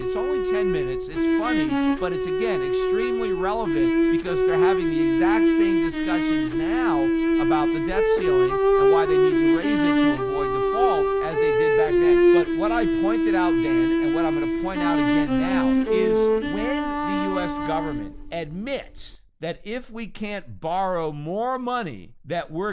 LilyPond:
\new Staff \with { instrumentName = "viola" } { \time 4/4 \tempo 4 = 106 fis'2 e'8 dis'8 cis'8 fis'8~ | fis'2~ fis'8 e'4 fis'8~ | fis'8 e'2 dis'4 e'8~ | e'2 a'8 fis'8 g'4 |
fis'8 e'8 d'4 g'2 | a'4 f'4 e'2~ | e'2 d'4 c'4 | a4 d'2. | }